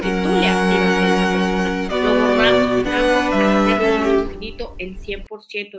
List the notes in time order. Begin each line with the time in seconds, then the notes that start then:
0.00 F#3 C#4 A#4 F#5
1.89 B3 F#4 D5
2.37 B2
2.84 B3 D4 B4 F#5
3.31 G3 E5
3.77 A3 C#4 A4
4.03 G4